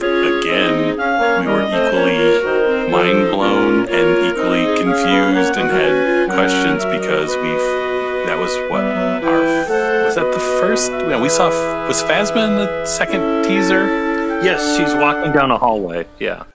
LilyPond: <<
  \new Staff \with { instrumentName = "clarinet" } { \time 4/4 \tempo 4 = 124 cis''4 dis''4 f''4 dis''4 | cis''4 c''2 ais'4 | cis''4 dis''4 f''4 fis''4 | gis''4 fis''4 e''8 dis''4.~ |
dis''2 e''4 g''4 | fis''4 dis''4. e''4.~ | e''1 | a''4. g''8 fis''2 | }
  \new Staff \with { instrumentName = "clarinet" } { \time 4/4 gis'2~ gis'8 cis''8 ais'8 c''8~ | c''8 ais'4. a'4 f'4 | ais'4. gis'4. cis''8 b'16 ais'16 | b'4 ais'2 b'4~ |
b'1 | c''4 b'2.~ | b'2. a'4~ | a'1 | }
  \new Staff \with { instrumentName = "viola" } { \time 4/4 f'4 dis'4 cis'4. c'8 | cis'8 f'8 fis'8 c'8 f'8 dis'8 cis'4 | f'4 dis'4 cis'4. fis'8~ | fis'8 f'8 cis'4 fis'2~ |
fis'2 b4 e'4 | a'4 fis'2 gis'4~ | gis'2. e'4~ | e'2 d'2 | }
  \new Staff \with { instrumentName = "bassoon" } { \time 4/4 cis'4 c'4 cis'8 ais8 g8 a8 | ais4 dis4 f4 ais,4 | ais4 c'4 cis'8 b8 ais8 gis16 fis16 | cis'4 fis2 b4~ |
b2 g8 fis8 e4 | a4 b4 b,4 e4~ | e2. cis'4~ | cis'2 d'2 | }
>>